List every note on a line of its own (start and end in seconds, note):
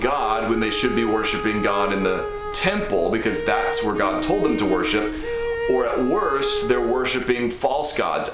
0.00 3.25 G#4
3.25 3.90 A#4
3.95 5.22 D#4
5.22 5.87 A#4
5.87 7.18 G#4